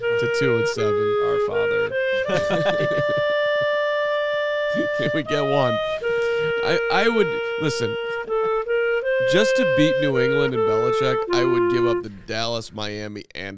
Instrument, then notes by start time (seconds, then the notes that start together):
clarinet
0.00 A#4
0.75 G#4
1.51 A#4
1.90 C5
2.24 D5
5.25 D#5
6.01 A#4
8.27 A4
8.65 A#4
9.02 C5
10.12 A#4
10.53 A4
11.27 F4